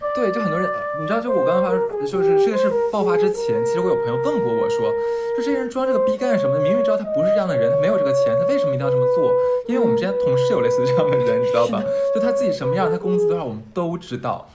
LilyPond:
\new Staff \with { instrumentName = "horn" } { \time 4/4 \tempo 4 = 143 d''2. c''4 | ais'8 gis'8 g'4 c''8 ais'8 gis'4 | ais'1~ | ais'4.~ ais'16 c''4 cis''4~ cis''16~ |
cis''8. dis''4 cis''2~ cis''16~ | cis''4 b'2 ais'4 | b'1 | cis''2 b'8 a'8 gis'4 | }